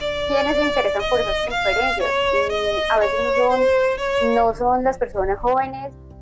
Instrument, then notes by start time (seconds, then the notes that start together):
violin
0.00 D5
0.99 D#5
1.50 F5
2.00 C#5
2.49 D#5
3.01 C#5
3.49 C5
3.97 C#5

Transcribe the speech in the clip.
quienes se interesan por esas conferencias, mm, a veces no son, no son las personas jóvenes,